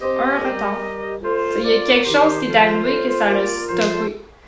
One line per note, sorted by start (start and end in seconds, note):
0.00 0.40 C4
0.00 1.20 G4
0.00 0.40 C5
0.00 1.21 D#5
0.40 1.22 G3
0.40 1.22 A#4
1.20 1.63 A3
1.20 2.02 F4
1.20 1.83 C5
1.20 1.63 C5
1.63 2.05 A#3
1.63 2.04 D5
1.85 2.45 A#4
2.04 2.46 D#3
2.04 2.45 G4
2.04 3.26 C5
2.45 2.85 F3
2.45 4.08 F4
2.45 2.84 A4
2.84 3.26 A3
2.84 3.45 C5
3.26 3.67 A#3
3.26 3.67 D5
3.48 3.89 A#4
3.68 4.08 F3
3.68 4.08 C5
3.91 4.08 A4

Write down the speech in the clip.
un retard. Il y a quelque chose qui est arrivé que ça l'a stoppé